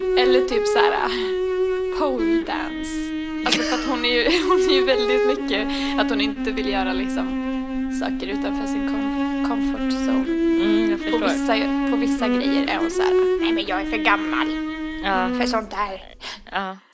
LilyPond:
\new Staff \with { instrumentName = "viola" } { \time 4/4 \tempo 4 = 123 fis'4 gis'4 fis'2~ | fis'8 e'8 dis'2.~ | dis'4 fis'4 gis'4 cis'4~ | cis'4 c'2.~ |
c'4 cis'2. | c'4 e'4. dis'8 cis'4~ | cis'4 b8 cis'8 dis'16 e'16 fis'4 e'8 | dis'2. b4 | }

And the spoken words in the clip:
Eller typ så här pole dance. Alltså för att hon är ju, hon är ju väldigt mycket att hon inte vill göra liksom saker utanför sin comf- comfort zone. Mm, På vissa, på vissa grejer är hon så här, nej men jag är för gammal Ja, för sånt där. ja.